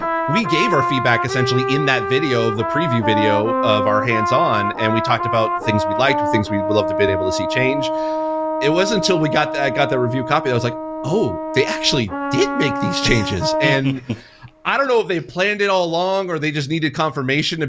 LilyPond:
\new Staff \with { instrumentName = "trombone" } { \time 4/4 \tempo 4 = 139 e'4 f'2 g'4~ | g'2 e'4 d'4 | c'4. f'4. e'4 | f'4 dis'4 d'4 dis'4~ |
dis'1~ | dis'1~ | dis'1 | cis'2. dis'4 | }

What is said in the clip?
we gave our feedback essentially in that video of the preview video of our hands on and we talked about things we liked things we would love to have been able to see change. It wasn't until we got that got that review copy that I was like oh they actually did make these changes. And I don't know if they planned it all along or they just needed confirmation of